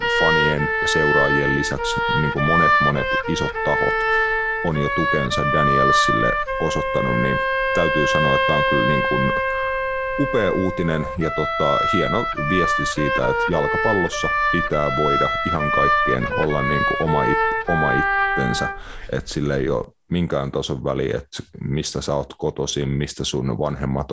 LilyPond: \new Staff \with { instrumentName = "oboe" } { \time 4/4 \tempo 4 = 102 ais'4 a'2 ais'4 | d''4 c''8 ais'8 a'2 | cis''4 d''2 c''4~ | c''1~ |
c''2. e''4~ | e''4 d''4 c''8 ais'8 a'4 | d''4 e''4. d''4 cis''16 b'16 | cis''4 a'4 g'2 | }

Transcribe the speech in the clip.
fanien ja seuraajien lisäksi niin kuin monet monet isot tahot on jo tukensa Danielsille osoittanut, niin täytyy sanoa, että tämä on kyllä niin kuin upea uutinen ja tota, hieno viesti siitä, että jalkapallossa pitää voida ihan kaikkeen olla niin kuin oma, it, oma itsensä, että sille ei ole minkään tason väli, että mistä sä oot kotoisin, mistä sun vanhemmat